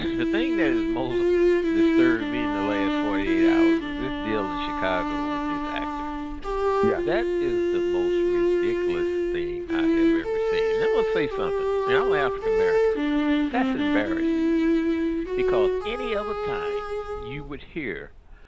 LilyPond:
\new Staff \with { instrumentName = "viola" } { \time 4/4 \tempo 4 = 110 e'2 f'4 e'4 | d'2 e'4 d'4~ | d'2.~ d'8. g'16~ | g'8. f'2.~ f'16~ |
f'4.~ f'16 e'4 a'4~ a'16~ | a'8. g'2 a'4 d'16~ | d'8. c'8 d'8 e'2~ e'16 | fis'4 gis'2. | }